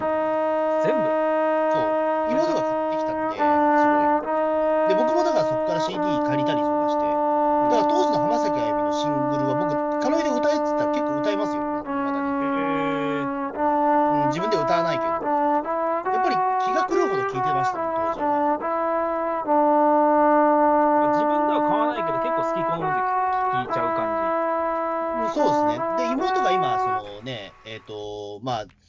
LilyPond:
\new Staff \with { instrumentName = "trombone" } { \time 4/4 \tempo 4 = 71 dis'1 | d'4 dis'2 d'4~ | d'1~ | d'2 cis'2 |
d'4 e'4 d'8 e'8 fis'4 | g'8 fis'8 e'8 d'8 e'4 d'4~ | d'2 e'4 fis'4 | e'2 d'8 e'8 fis'4 | }